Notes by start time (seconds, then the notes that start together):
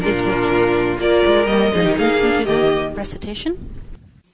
0.00 A#2 D4 F4 A#4
0.98 A#3 F4 A#4 D5
1.26 G#3
1.46 G3 A#3 D#5
1.73 F3 D#4 G#4
1.83 D#3 G4
1.96 A#3 G#4 F5
2.20 D4
2.44 D#3 A#3 G4 D#5